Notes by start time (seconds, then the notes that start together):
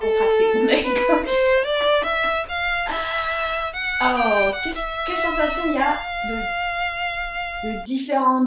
0.01 A4
0.82 B4
1.26 C5
1.64 D5
2.03 E5
2.48 F5
2.91 E5
3.73 F#5
4.15 G5
4.52 F#5
4.75 E5
5.81 F5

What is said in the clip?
contracté, mon œil gauche. oh, quelle sensation il y a de de différentes,